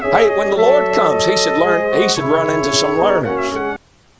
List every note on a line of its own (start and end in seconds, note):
0.00 0.55 C#4
0.00 0.56 G#4
0.00 1.62 C#5
0.00 0.28 E5
0.28 0.55 D#5
0.55 1.63 F#3
0.55 1.63 A4
0.55 1.09 E5
1.09 2.14 D#5
1.63 2.16 G#3
1.63 1.90 G#4
1.63 2.17 C5
1.90 2.17 F#4
2.14 2.70 C#3
2.14 2.97 E4
2.14 3.26 G#4
2.14 3.22 C#5
2.70 2.97 C#4
2.97 3.24 B3
2.97 3.24 D#4
3.24 3.51 A#3
3.24 3.76 C#4
3.24 3.53 F#4
3.24 3.37 F#5
3.37 3.51 E5
3.52 3.76 G#3
3.52 3.76 G#4
3.52 3.76 F#5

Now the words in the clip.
Hey, when the Lord comes, he should learn he should run into some learners.